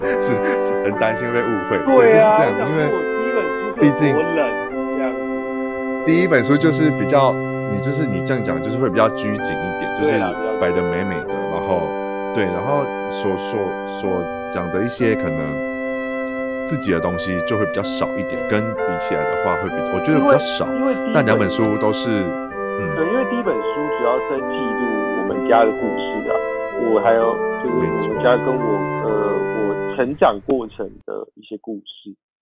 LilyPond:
<<
  \new Staff \with { instrumentName = "trumpet" } { \time 4/4 \tempo 4 = 64 g'4 a'4 b'4 c''4 | d''4 e''2.~ | e''4. d''8 g''4 fis''4 | g''1 |
e''2 d''4 e''4 | f''4 g''4 e''2 | d''4 c''4 d''4 e''4~ | e''4 d''8 c''8 b'8 c''8 b'4 | }
  \new Staff \with { instrumentName = "horn" } { \time 4/4 d'2 g'4 fis'4 | g'1~ | g'2. a'4 | b'2. d''4 |
c''2 d''4 c''4~ | c''4 d''4 c''2 | b'4 a'4 g'2 | c''8 b'8 a'8 g'8 fis'4 g'4 | }
  \new Staff \with { instrumentName = "trombone" } { \time 4/4 b4 d'2 c'4 | d'4 c'2.~ | c'2 d'4 c'4 | d'2. g'4~ |
g'1 | a'4 g'2.~ | g'8 f'8 e'4 d'4 c'8 d'8 | e'4 a4 d'2 | }
  \new Staff \with { instrumentName = "tuba" } { \time 4/4 g4 fis4 g4 a4 | b4 c'2 c4~ | c4 c'4 b4 a4 | g2. b4 |
c'2 b4 c'8 b8 | a4 b4 c'2 | g4 a4 b4 c'8 b8 | a8 g8 fis8 e8 d4 g4 | }
>>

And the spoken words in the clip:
是是很担心会被误会，对啊，对就是这样。因为我第一本书是我冷这样子，第一本书就是比较你就是你这样讲，就是会比较拘谨一点，就是摆的美美的，然后对，然后所所所讲的一些可能自己的东西就会比较少一点，跟比起来的话会比较，我觉得比较少，因为，因为但两本书都是，嗯，对，因为第一本书主要是在记录我们家的故事啊，我还有就是我们家跟我呃我成长过程的一些故事，